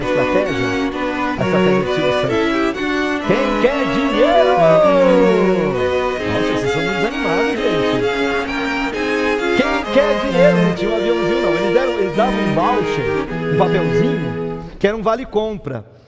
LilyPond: <<
  \new Staff \with { instrumentName = "violin" } { \time 4/4 \tempo 4 = 131 b'4 fis''4 b'4 cis''4 | d''4 e''4 fis''4 e''4~ | e''4 d''4 cis''2~ | cis''8 dis''2 f''4 fis''8~ |
fis''8 dis''4 f''4 g''4 gis''8~ | gis''8 f''4 dis''4 f''8 dis''8 d''8~ | d''2~ d''8 dis''4 b'8 | ais'4 gis'2. | }
  \new Staff \with { instrumentName = "violin" } { \time 4/4 fis'2~ fis'8 b'8 ais'4 | b'4 a'8 g'8 fis'4 b'4 | cis''4. b'4 ais'4.~ | ais'8 b'4 gis'2 ais'8~ |
ais'8 gis'2 ais'4 gis'8~ | gis'4 ais'8 c''2 ais'8~ | ais'2.~ ais'8 gis'8~ | gis'8 g'8 gis'2. | }
  \new Staff \with { instrumentName = "viola" } { \time 4/4 d'4 cis'4 d'4 fis'4~ | fis'4 e'4 d'2 | cis'4 d'8 fis'8 g'8 cis'4 fis'8~ | fis'4. dis'4 cis'4.~ |
cis'8 dis'4 cis'2 dis'8~ | dis'8 f'8 g'8 gis'4 a'4 f'8~ | f'2~ f'8 dis'4.~ | dis'8. cis'16 b2. | }
  \new Staff \with { instrumentName = "cello" } { \time 4/4 b4 ais4 b4 fis4 | b4 cis'4 d'4 gis4 | ais4 b4 e8 fis4.~ | fis8 b4 c'4 cis'4 ais8~ |
ais8 c'4 cis'4 ais4 c'8~ | c'8 cis'4 gis4 f4 ais8~ | ais2~ ais8 g4 gis8 | dis4 e2. | }
>>